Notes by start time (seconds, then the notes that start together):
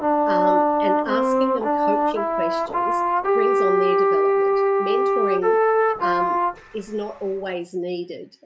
0.00 D4
1.06 C4
1.63 D4
2.15 E4
2.73 F4
3.23 G4
5.41 A4
6.00 F4